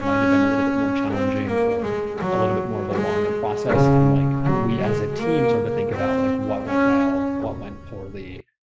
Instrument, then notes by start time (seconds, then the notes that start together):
double bass
0.00 C#4
1.12 C4
1.47 A#3
1.82 G#3
2.20 F#3
2.96 G#3
3.73 C#3
4.46 F#3
4.83 G#3
5.19 A#3
5.94 C4
6.66 C#4